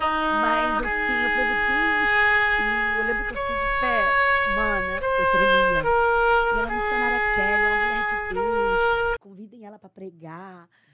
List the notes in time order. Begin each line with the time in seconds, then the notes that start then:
0.00 D#4
0.83 G#4
3.34 C#5
5.01 C5
5.83 A#4
6.68 G#4
8.35 A#4